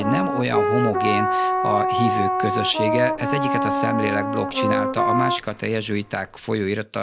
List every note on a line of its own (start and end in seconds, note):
0.00 0.45 C#4
0.52 0.94 G#4
0.94 2.73 F#4
2.73 3.18 D#4
3.18 4.53 C#4
4.53 4.95 C4
4.95 5.40 F4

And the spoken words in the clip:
hogy nem olyan homogén a hívők közössége. Ez egyiket a szemlélek blog csinálta, a másikat a jezsuiták folyóirata